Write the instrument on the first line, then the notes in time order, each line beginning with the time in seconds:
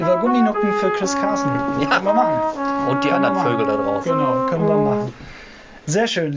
trombone
0.00 E4
0.25 F#4
0.53 G#4
1.02 C#4
2.04 D#4
2.54 C#4
4.06 C4
4.58 G#3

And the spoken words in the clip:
Über Gumminoppen für Chris Carson. Ja. Können wir machen. Und die können anderen Vögel da draußen. Genau, können wir machen. Sehr schön.